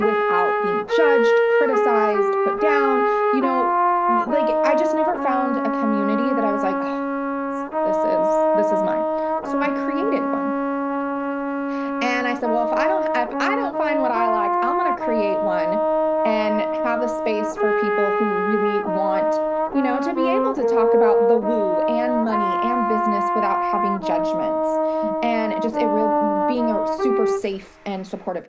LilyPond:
\new Staff \with { instrumentName = "trombone" } { \time 4/4 \tempo 4 = 70 gis'4 ais'4 gis'8 g'8 gis'4 | f'4 dis'4 cis'2~ | cis'4 dis'2 cis'4~ | cis'2~ cis'8 dis'4 cis'8 |
dis'8 f'4 dis'2~ dis'8~ | dis'8 gis'4. dis'4 cis'8 c'8 | ais4 dis'4 f'2 | dis'2 d'4 dis'8 g'8 | }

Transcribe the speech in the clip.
without being judged, criticized, put down. You know, like I just never found a community that I was like, oh, this is this is mine. So I created one. And I said, well, if I don't if I don't find what I like, I'm going to create one and have a space for people who really want you know, to be able to talk about the woo and money and business without having judgments mm-hmm. and just a real being a super safe and supportive